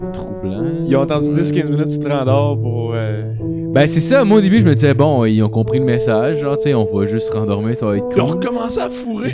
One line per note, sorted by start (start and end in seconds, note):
0.00 0.56 F#3
0.56 1.12 E3
1.13 2.25 D3
2.25 3.38 A2
3.39 4.52 E3
4.55 5.63 A2
5.63 7.90 A3
7.93 9.05 B3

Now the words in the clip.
de troublants. Ils ont entendu 10-15 minutes, tu te rendors pour. euh, Ben, c'est ça. Moi, au début, je me disais, bon, ils ont compris le message. Genre, tu sais, on va juste se rendormir, ça va être Ils ont cool. recommencé à fourrer.